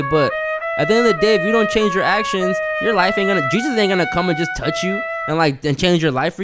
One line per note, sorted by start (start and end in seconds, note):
0.00 0.29 C#5
0.29 0.59 D#5
0.60 1.17 E5
1.17 1.77 D#5
1.79 2.38 C#5
2.40 2.97 D#5
2.97 3.56 E5
3.56 4.60 F#5
4.62 5.36 E5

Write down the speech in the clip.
but at the end of the day, if you don't change your actions, your life ain't gonna. Jesus ain't gonna come and just touch you and like and change your life for